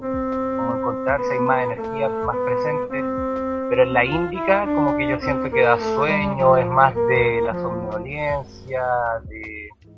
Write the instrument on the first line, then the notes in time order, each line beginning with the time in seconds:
bassoon
0.00 C4
1.15 B3
1.76 A3
2.29 B3
2.89 C4
4.04 F4
4.33 E4
4.63 D4
5.20 C4
5.50 A#3
5.78 A3
6.06 G3
6.36 F3
6.93 A#3
7.50 F3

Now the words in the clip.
como encontrarse hay más energía, más presente, pero en la índica como que yo siento que da sueño, es más de la somnolencia, de,